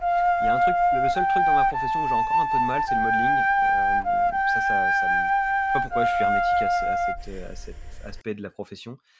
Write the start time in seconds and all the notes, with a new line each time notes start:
0.00 F5
1.14 G5
1.72 A5
2.87 G5
4.03 F5
4.31 G5
5.89 F5